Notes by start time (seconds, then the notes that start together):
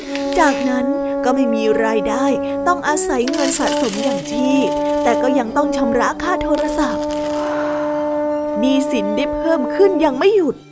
0.00 C#4
2.87 F#4
3.23 E4
3.56 D4
3.89 C#4
4.21 D4
5.46 C#4
6.11 D4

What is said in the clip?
จากนั้นก็ไม่มีรายได้ต้องอาศัยเงินสะสมอย่างที่แต่ก็ยังต้องชำระค่าโทรศัพท์หนี้สินได้เพิ่มขึ้นยังไม่หยุด